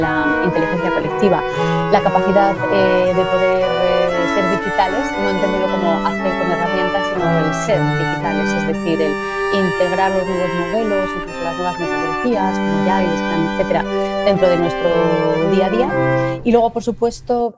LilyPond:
<<
  \new Staff \with { instrumentName = "violin" } { \time 4/4 \tempo 4 = 117 b'2. cis''4~ | cis''4 b'4 cis''4 d''4 | e''4 fis''2 e''4~ | e''4 d''4 e''4 fis''4 |
g''4 ais''2.~ | ais''2 a''2 | g''2. d''4 | e''8 d''2~ d''8 c''4 | }
  \new Staff \with { instrumentName = "oboe" } { \time 4/4 fis'4 gis'8 ais'8 b'2 | ais'4 fis'4 ais'4 b'4 | a'2 b'2 | a'2 g'4 a'4 |
b'4 d''2. | c''4 d''4 dis''4 d''4 | b'1 | c''2 b'4 g'4 | }
  \new Staff \with { instrumentName = "saxophone" } { \time 4/4 dis'4. e'8 fis'4 gis'4 | fis'8 e'8 dis'4 fis'2 | e'4 d'2. | cis'4 d'4 cis'4 d'4~ |
d'4 g'2.~ | g'2. fis'4 | d'2. g'4~ | g'4 a'4 g'8 f'8 e'4 | }
  \new Staff \with { instrumentName = "double bass" } { \time 4/4 b8 ais8 gis4 dis4 e4 | fis4 b,4 fis4 b4 | cis'4 d'8 cis'8 b8 a8 g4~ | g4 fis4 e4 d4 |
g2 g'4 f'4 | e'4 d'4 c'4 d'4 | g1 | c'4 f4 g4 c4 | }
>>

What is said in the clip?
la, inteligencia colectiva. La capacidad eh, de poder ser digitales, no entendido como hacer con herramientas, sino el ser digitales, es decir, el integrar los nuevos modelos, incluso las nuevas metodologías como Agile, Scrum, etcétera, dentro de nuestro día a día. Y luego, por supuesto,